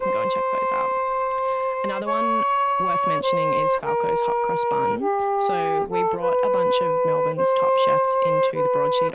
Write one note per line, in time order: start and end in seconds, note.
0.00 2.04 C5
2.04 3.21 C#5
3.21 3.80 C5
3.83 4.98 A#4
4.98 5.86 G4
5.88 6.18 A4
6.19 7.35 B4
7.35 8.52 C5
8.52 9.11 B4